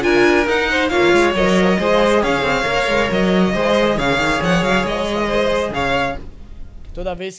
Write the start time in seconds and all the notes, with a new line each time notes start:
0.00 D4 F4 A#4 G#5
0.47 D#4 F#5
0.70 C5
0.88 A#3 F4 C#5 F5
1.12 G#3
1.33 F#3 A#4 D#5
1.78 G#3 G#4 C5
2.22 C#4 C#5 F5
2.41 C4
2.64 A#3 A#4
2.87 G#3
3.10 F#3 D#5
3.52 G#3 G#4 C5
3.96 C#3 C#5 F5
4.17 D#3
4.42 F3 F#5
4.62 F#3 F5
4.83 G#3 D#5
5.27 C5
5.71 C#3 C#5 F5